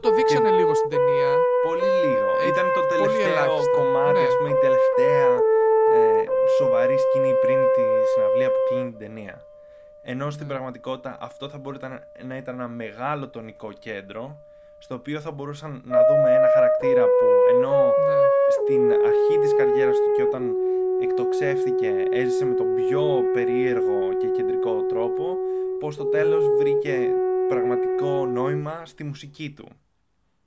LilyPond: \new Staff \with { instrumentName = "horn" } { \time 4/4 \tempo 4 = 67 a'4 b'4 c''2 | b'4 c''8 b'8 a'4 c''4~ | c''2 d''2~ | d''1~ |
d''4.~ d''16 dis''4 b'4 cis''16~ | cis''8. gis'2 fis'4~ fis'16~ | fis'1~ | fis'4 gis'4 fis'2 | }